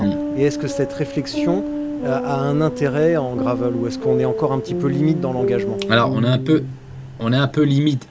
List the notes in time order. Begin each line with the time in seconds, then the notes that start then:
0.00 D4
0.65 C#4
1.33 D4
1.99 B3
3.35 C4
4.01 A3
4.67 F3
5.37 G3
6.02 C3